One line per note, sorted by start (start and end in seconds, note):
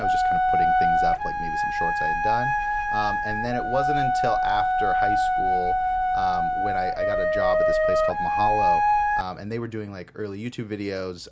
0.00 1.15 F#5
1.17 3.48 G#5
3.49 6.94 F#5
6.94 8.09 D#5
8.09 9.21 G#5